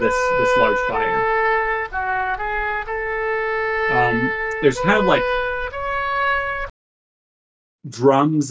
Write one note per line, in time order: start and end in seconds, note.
0.00 0.93 B4
0.93 1.88 A4
1.91 2.37 F#4
2.37 2.85 G#4
2.86 4.75 A4
4.75 5.70 B4
5.71 6.67 C#5